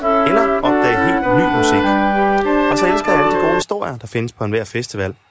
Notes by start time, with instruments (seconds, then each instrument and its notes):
0.00 bassoon C#4, oboe E4, clarinet A4, flute E5
0.32 clarinet G4
0.61 bassoon D4, clarinet F#4, oboe A4, flute F#5
0.91 bassoon C#4, clarinet E4
1.21 bassoon B3, clarinet D4, oboe B4
1.51 bassoon A3
1.82 bassoon G3, flute G5
2.13 clarinet G4
2.43 bassoon D4, oboe C5, flute A5
2.77 oboe D5
2.88 oboe E5
3.03 bassoon D3, clarinet F#4, oboe D5
3.33 oboe C5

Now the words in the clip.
eller opdage helt ny musik. Og så elsker jeg alle de gode historier, der findes på enhver festival,